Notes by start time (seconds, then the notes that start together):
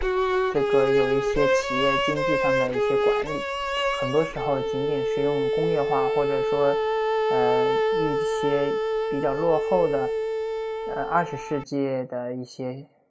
0.01 F#4
0.54 G#4
1.35 C5
1.62 C#5
2.15 C5
2.73 G#4
3.26 C#5
4.36 A4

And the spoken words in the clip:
这个有一些企业经济上的一些管理，很多时候仅仅是用工业化或者说呃一些比较落后的呃二十世纪的一些